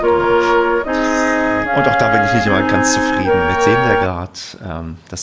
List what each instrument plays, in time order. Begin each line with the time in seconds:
0.00 bassoon A#3, clarinet F4, oboe A#4, flute C#5
0.84 bassoon C4, clarinet D#4, oboe G#4, flute D#5
1.63 bassoon C#4, clarinet C#4, flute F5
2.43 bassoon C4, clarinet D#4, flute G#5
3.24 bassoon A#3, clarinet A#4, oboe C#5, flute G5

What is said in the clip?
Genau. Und auch da bin ich nicht immer ganz zufrieden mit dem, der gerade ähm, das